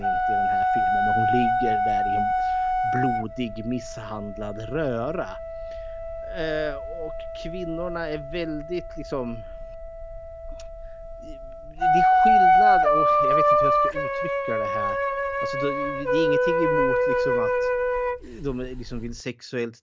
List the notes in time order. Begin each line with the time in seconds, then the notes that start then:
0.00 F#5
3.21 E5
11.78 F#5
12.84 D5
13.94 C#5
16.05 B4